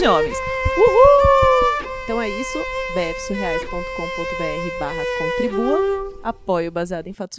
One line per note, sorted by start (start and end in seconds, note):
0.00 0.30 A#4
0.30 1.19 C5
1.19 1.81 D5
1.84 3.34 C5
3.34 3.65 B4
3.66 4.88 C5
4.88 5.50 B4
5.50 6.12 G4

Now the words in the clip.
de homens. Uhul! Então é isso, bfsurreais.com.br barra contribua, apoio baseado em fatos